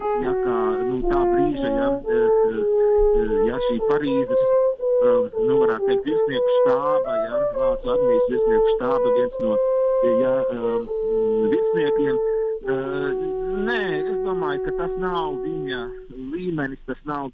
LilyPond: \new Staff \with { instrumentName = "horn" } { \time 4/4 \tempo 4 = 119 gis'8 fis'4. f'4 cis'4 | a'4 gis'4. a'8 b'8 a'8 | b'8 c''4 b'4 a'4 g'8 | a'8 b'4 c''8 e''8 d''8 c''8 b'8~ |
b'8 a'4 b'4 c''4.~ | c''4 ais'8 a'2~ a'8~ | a'4 g'8 fis'2~ fis'8~ | fis'1 | }